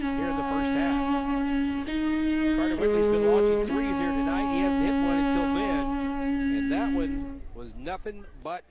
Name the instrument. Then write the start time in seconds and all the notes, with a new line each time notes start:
viola
0.00 C#4
1.87 D#4
2.78 G#3
3.68 C#4